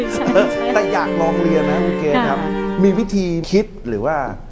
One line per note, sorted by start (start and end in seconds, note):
0.00 1.03 A#3
0.00 3.05 D4
0.00 0.53 F4
0.00 1.04 D5
0.54 1.04 G4
1.04 2.06 F#3
1.04 2.06 A4
1.04 2.06 C5
2.06 3.09 G3
2.06 3.09 G4
2.06 3.08 A#4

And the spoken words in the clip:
ใช่ใช่ แต่อยากลองเรียนนะครูเกศครับ ค่ะมีวิธีคิดหรือว่า